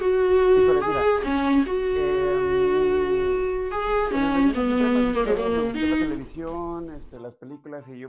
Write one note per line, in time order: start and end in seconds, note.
0.00 0.81 F#4
0.81 1.22 G#4
1.23 1.65 C#4
1.66 3.71 F#4
3.71 4.11 G#4
4.11 4.52 C#4
4.54 5.14 B3
5.14 5.25 A#3
5.25 5.36 G#3
5.36 5.74 A#3
5.74 6.15 D#4